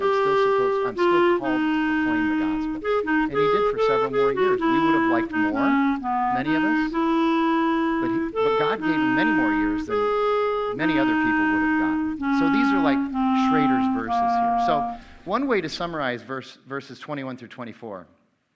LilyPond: \new Staff \with { instrumentName = "clarinet" } { \time 4/4 \tempo 4 = 128 g'2 f'4 dis'4~ | dis'2 gis'8 dis'8 gis'4 | a'8. gis'8 fis'8 e'4. dis'8 cis'16~ | cis'8. b4 dis'4 e'4~ e'16~ |
e'4.~ e'16 a'4 dis'4~ dis'16~ | dis'4 gis'2 dis'4~ | dis'2 cis'2 | c'2 ais2 | }